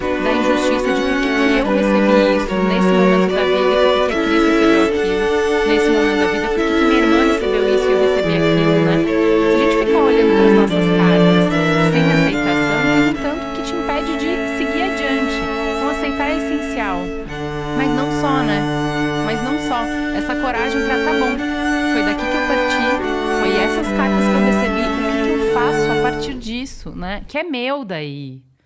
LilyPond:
<<
  \new Staff \with { instrumentName = "violin" } { \time 4/4 \tempo 4 = 73 b'4 fis''4 b'4 cis''4 | d''4 e''4 fis''2 | e''4 d''2 cis''4 | a'4 d''4 e''8 g''8 f''4 |
e''1~ | e''4 fis''2.~ | fis''4 g''4 fis''4 g''4 | fis''4 e''2 fis''4 | }
  \new Staff \with { instrumentName = "violin" } { \time 4/4 fis'2 b'4 ais'4 | b'4 a'2.~ | a'2 gis'4 a'4 | e'4 a'4 ais'4 a'4~ |
a'1~ | a'1~ | a'2. b'4 | fis'4 b'4 a'2 | }
  \new Staff \with { instrumentName = "viola" } { \time 4/4 d'4 cis'4 d'4 fis'4~ | fis'4 e'4 d'2 | e'4 fis'4 e'2 | cis'4 d'4. cis'8 d'4 |
cis'1~ | cis'4 d'2.~ | d'4 a4 d'2~ | d'2 cis'4 a4 | }
  \new Staff \with { instrumentName = "cello" } { \time 4/4 b4. a8 g4 fis4 | b4 cis'4 d'2 | cis'4 b4 e4 a4~ | a8 g8 f4 e4 d4 |
a1~ | a4 d2. | d'4 cis'4 d'4 b4 | a4 g4 a4 d4 | }
>>